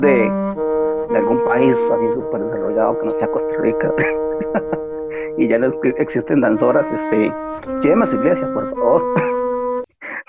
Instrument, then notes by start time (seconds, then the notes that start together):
bassoon
0.00 G3
0.54 D#3
1.07 A#3
2.18 D#3
6.52 D#4
7.65 C4
8.73 B3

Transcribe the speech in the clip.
de, de algún país así súper desarrollado que no sea Costa Rica y ya no existen danzoras, este, lléveme a su iglesia, por favor.